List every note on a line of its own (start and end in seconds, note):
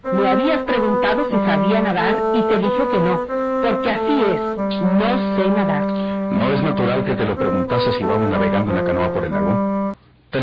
0.04 0.65 C4
0.65 1.30 B3
1.30 1.95 G3
1.96 2.61 A3
2.61 3.26 B3
3.27 3.92 C4
3.93 4.55 A3
4.55 7.33 G3
7.35 7.67 C4
7.67 8.00 B3
8.00 8.32 A3
8.32 8.64 G3
8.66 9.29 F3
9.29 9.94 G3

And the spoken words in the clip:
Me habías preguntado si sabía nadar y te dije que no, porque así es. No sé nadar. ¿No es natural que te lo preguntase si íbamos navegando en la canoa por el lago? Te